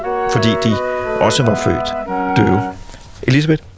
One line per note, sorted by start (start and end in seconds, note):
0.00 0.70 A#3
0.00 1.36 F#4
0.00 0.70 C#5
0.00 0.36 F#5
0.36 0.69 E5
0.69 1.03 B3
0.69 2.06 B4
0.69 1.37 D#5
1.03 1.37 A3
1.39 2.07 G#3
1.39 2.05 B3
1.39 2.06 E5
2.05 2.75 F#3
2.05 2.73 C#4
2.05 2.74 A#4
2.05 2.74 F#5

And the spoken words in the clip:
fordi de også var født døve. Elisabeth?